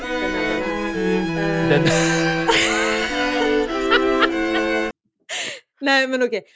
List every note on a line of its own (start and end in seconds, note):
0.00 0.31 B3
0.00 0.63 D#4
0.00 0.92 B4
0.00 0.61 F#5
0.31 0.62 A3
0.62 0.94 G#3
0.62 3.08 E4
0.62 1.84 G#5
0.92 1.24 F#3
0.92 1.23 A4
1.24 2.47 E3
1.24 2.46 B4
1.86 2.46 G5
2.46 3.06 A3
2.46 3.08 C5
2.46 3.67 F#5
3.06 3.68 B3
3.06 3.67 D4
3.06 3.39 B4
3.39 3.70 A4
3.67 4.31 C4
3.67 4.90 E4
3.67 4.30 G4
3.67 4.28 E5
4.30 4.91 A3
4.30 4.91 C5
4.30 4.91 F#5